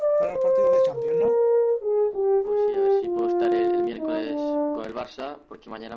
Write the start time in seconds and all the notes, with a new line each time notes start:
0.00 D5
0.32 C5
0.93 A#4
1.81 G#4
2.13 G4
2.44 G#4
2.72 G4
3.02 F4
3.97 D#4
4.24 D4